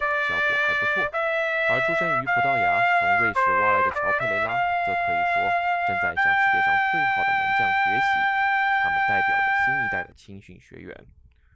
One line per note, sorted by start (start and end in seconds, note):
0.00 1.12 D5
1.12 2.25 E5
2.26 3.34 F5
3.34 3.90 C5
3.94 4.19 D5
4.19 4.47 E5
4.48 6.15 F5
6.15 10.08 G5